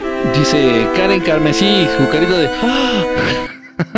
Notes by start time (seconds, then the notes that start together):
0.00 C4 E4 G4 E5
0.62 B3
1.18 A3 C5 F#5
2.33 B3 D#4 B4